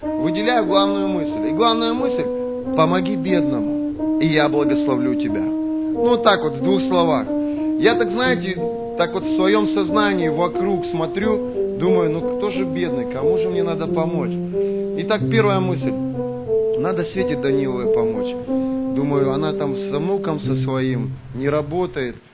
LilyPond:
\new Staff \with { instrumentName = "tuba" } { \time 4/4 \tempo 4 = 91 dis'4 d'4 dis'4 b4 | c'4 d'4 dis'4 d'4 | dis'4 ais4 c'4 d'8 dis'8 | f'8 f8 ais4 dis'4 d'8 ais8 |
f'4 b8 g8 a8 b8 c'8 b8 | a8 g8 f4 g4 c4 | c'8 b8 a4 b8 g8 a8 b8 | c'4 g2 c4 | }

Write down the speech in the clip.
выделяю главную мысль. И главная мысль– помоги бедному, и я благословлю тебя. Ну, вот так вот, в двух словах. Я так, знаете, так вот в своем сознании вокруг смотрю, думаю, ну кто же бедный, кому же мне надо помочь? Итак, первая мысль. Надо Свете Даниловой помочь. Думаю, она там со внуком со своим не работает.